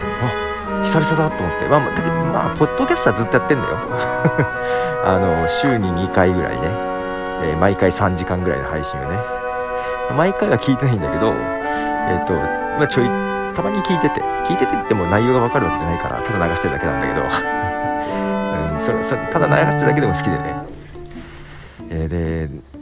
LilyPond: <<
  \new Staff \with { instrumentName = "flute" } { \time 4/4 \tempo 4 = 93 dis''2 b'4. cis''8 | dis''4 cis''4 b'4 dis''4 | f''4 fis''2.~ | fis''4 cis''4 dis''2~ |
dis''4 e''4 fis''4 g''4~ | g''4 a''4 g''4 a''4~ | a''4 g''2 fis''4 | e''2 fis''2 | }
  \new Staff \with { instrumentName = "oboe" } { \time 4/4 b'4 ais'4 gis'4. ais'8 | b'4 ais'4 fis'2 | gis'4 ais'2.~ | ais'2 b'2~ |
b'4 a'2 g'8 a'8 | b'4 c''4 b'4 e''4 | d''8 c''8 b'4 a'2 | b'4 a'2. | }
  \new Staff \with { instrumentName = "trombone" } { \time 4/4 gis'4 dis'2 e'4 | fis'4. e'8 dis'4 b4~ | b4 cis'2.~ | cis'4 fis'2.~ |
fis'4 e'4 d'2 | g'4. fis'8 g'2 | fis'4 g'4 e'4 d'4~ | d'4 cis'4 d'4 cis'4 | }
  \new Staff \with { instrumentName = "double bass" } { \time 4/4 gis4 g4 gis4 e4 | b4 fis4 b,4 b4 | gis4 fis2.~ | fis2 b2~ |
b4 cis'4 d'8 a8 b4 | g4 c'8 d'8 e'8 d'8 c'4 | d'4 e'4 cis'4 d'4 | g4 a4 d2 | }
>>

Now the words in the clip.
わ久々だと思ってまあまあまあポッドキャストはずっとやってんだよ。あの週に2回ぐらいね、えー毎回3時間ぐらいの配信をね。毎回は聞いてないんだけどえっ、と、まあ、ちょいたまに聞いてて聞いててっても内容が分かるわけじゃないからただ流してるだけなんだけど、うん、それそれただ流してるだけでも好きでね、えーで